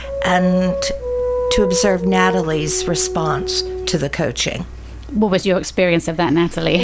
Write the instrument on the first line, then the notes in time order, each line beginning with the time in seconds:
horn
0.00 C#5
0.99 B4
1.99 A#4
2.51 F#4